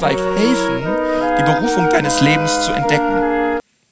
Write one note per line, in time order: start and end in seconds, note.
0.00 0.82 F#3
0.00 0.39 F#4
0.00 1.20 A#4
0.00 0.80 C#5
0.39 0.79 E4
0.81 1.62 B3
0.81 2.82 D#4
0.81 1.20 D#5
1.20 1.60 G#4
1.20 1.60 F5
1.62 2.00 A#3
1.62 2.02 A#4
1.62 2.02 F#5
2.00 2.80 G#3
2.00 2.81 B4
2.00 3.60 F5
2.81 3.60 A#3
2.81 3.60 D4
2.81 3.20 A#4
3.20 3.60 G#4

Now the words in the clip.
weit helfen, die Berufung deines Lebens zu entdecken.